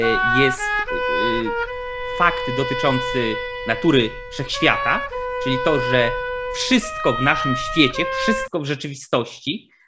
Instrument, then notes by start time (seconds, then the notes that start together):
oboe
0.00 F#4
0.57 G#4
0.86 B4
1.44 A#4
1.66 B4
4.53 C#5
5.10 B4
6.81 D#5
7.93 C5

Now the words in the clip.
jest fakt dotyczący natury wszechświata, czyli to, że wszystko w naszym świecie, wszystko w rzeczywistości